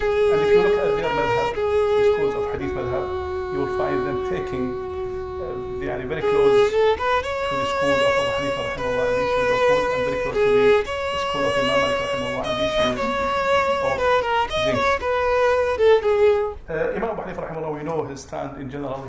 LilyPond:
\new Staff \with { instrumentName = "violin" } { \time 4/4 \tempo 4 = 116 gis'2 ais'4 gis'4~ | gis'4 fis'2.~ | fis'1 | gis'4 a'8 b'8 cis''2~ |
cis''4 b'2. | gis'4 cis''2. | dis''4 cis''2 b'8 ais'8 | dis''8 cis''8 b'4. a'8 gis'4 | }